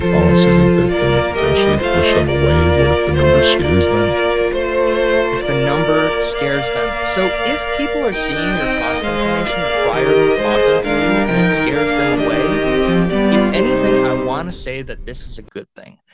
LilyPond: <<
  \new Staff \with { instrumentName = "violin" } { \time 4/4 \tempo 4 = 133 c''2 d''4 dis''4 | f''8 dis''8 d''2 c''4 | d''2 c''2 | d''2 f''2~ |
f''2 g''2 | f''2 dis''2 | f''4 g''4 f''4 dis''4~ | dis''4 d''4 c''2 | }
  \new Staff \with { instrumentName = "violin" } { \time 4/4 a'2 ais'2 | c''4 ais'2 c''4 | ais'2 c''2 | ais'2 d''2~ |
d''2 dis''2~ | dis''4 d''4 ais'4 c''4 | ais'2~ ais'8 gis'8 g'4~ | g'4. f'8 dis'2 | }
  \new Staff \with { instrumentName = "viola" } { \time 4/4 f'2. g'4 | f'1~ | f'1~ | f'2 ais'2~ |
ais'2. dis'4 | c''4 ais'8 gis'8 g'4 gis'4 | d'4 dis'4 d'2 | c'4 b4 g2 | }
  \new Staff \with { instrumentName = "cello" } { \time 4/4 f2 ais4 a8 g8 | a4 ais2 a4 | ais2 a2 | ais1~ |
ais2 dis'8 d'8 c'8 ais8 | gis4 ais4 dis4 gis8 ais8 | gis8 g8 f8 dis8 ais4 dis4~ | dis8 f8 g4 c2 | }
>>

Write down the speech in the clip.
costs, isn't that going to potentially push them away? What if the number scares them? If the number scares them. So if people are seeing your cost information prior to talking to you and it scares them away, if anything, I want to say that this is a good thing.